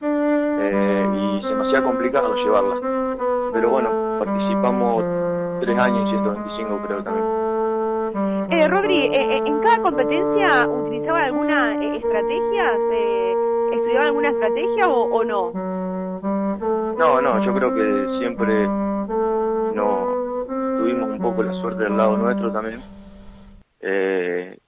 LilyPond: \new Staff \with { instrumentName = "bassoon" } { \time 4/4 \tempo 4 = 85 d'4 g4 c'4 b4 | c'8 b8 a4 g4 f4 | g4 gis4 a4. g8 | fis8 d8 a4 d2 |
d'4 ais2.~ | ais2 fis4 g8 a8 | b8 g8 c'4 g4 a4 | b4 c'4 fis4 g4 | }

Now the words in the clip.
eh, y se me hacía complicado llevarla. Pero bueno, participamos tres años en 125 creo también. Eh, Rodri, ¿en cada competencia utilizaban alguna estrategia? Eh, estudiaban alguna estrategia o, no? No, no, yo creo que siempre no tuvimos un poco la suerte del lado nuestro también, eh,